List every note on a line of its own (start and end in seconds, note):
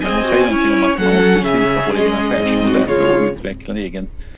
0.00 0.50 C4
0.00 0.24 G#4
0.00 0.48 D#5
0.00 0.95 G#5
0.24 0.48 F#4
0.48 0.97 C#4
0.48 0.96 E4
0.48 0.99 C#5
0.97 1.42 F#3
0.97 2.40 C#4
0.97 1.43 A4
0.97 1.44 F#5
1.42 1.90 C#3
1.42 2.62 G#4
1.42 1.91 E5
1.91 2.36 G#3
1.91 2.87 D#5
2.36 2.83 G#2
2.36 2.85 C4
2.65 2.87 F#4
2.85 3.35 C#3
2.85 3.33 G#3
2.85 3.35 F4
2.85 3.34 C#5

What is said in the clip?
Men hon säger någonting om att man måste slipa på vår egen affärsmodell och utveckla en egen